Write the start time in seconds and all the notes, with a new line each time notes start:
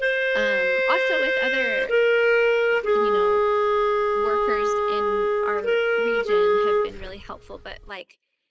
0.00 C5
1.89 A#4
2.83 G#4
5.64 A#4
6.25 G#4